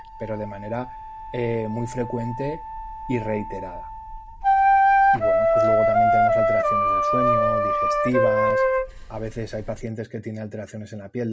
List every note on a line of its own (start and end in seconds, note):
0.00 4.43 A5
4.43 5.17 G5
5.20 5.93 E5
5.93 6.29 F5
6.29 6.63 E5
6.63 8.11 D5
8.12 8.87 C5